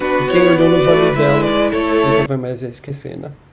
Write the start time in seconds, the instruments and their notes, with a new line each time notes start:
0.00 cello B3, viola D4, violin F#4 B4
0.28 viola E4, violin C#5
0.56 viola F#4, violin B4 D5
0.84 cello A3
1.14 cello G#3, viola E4, violin E5
1.42 violin D5
1.70 cello A3, violin A4 C#5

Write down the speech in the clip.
E quem olhou nos olhos dela nunca vai mais esquecer, né?